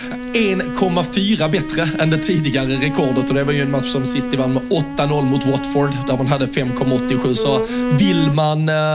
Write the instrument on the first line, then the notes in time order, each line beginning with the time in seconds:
viola
0.01 B3
1.38 D#4
2.71 C#4
3.41 B3
4.74 C#4
6.65 B3
7.35 A3
7.67 B3
7.99 C#4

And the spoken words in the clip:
1,4 bättre än det tidigare rekordet och det var ju en match som City vann med 8-0 mot Watford där man hade 5,87 så vill man,